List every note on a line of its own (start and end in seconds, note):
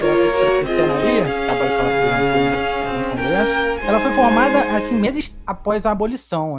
0.00 0.62 A#3
0.00 0.32 F4
0.00 0.64 A#4
0.00 0.64 C#5
0.34 0.65 F#4
0.62 1.25 C4
0.62 0.93 F4
0.62 3.16 G#4
0.62 1.26 D#5
0.93 1.24 D#4
1.26 3.78 C#4
1.26 1.89 C#4
1.26 3.15 F5
1.89 2.52 C#3
2.54 2.85 C#4
2.85 3.16 C4
3.15 3.81 A#3
3.15 3.79 A#4
3.15 3.76 G5
3.76 5.07 G#3
3.76 5.07 C5
3.76 5.02 G#5
3.83 5.10 D#4